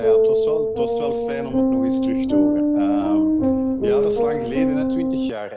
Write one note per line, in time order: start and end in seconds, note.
0.00 0.75 A3
0.75 1.51 A#3
1.53 2.29 C4
2.29 3.01 D4
3.01 3.39 D#4
3.40 3.78 C4
3.80 4.16 G#3
4.16 4.54 A#3
4.54 5.30 C4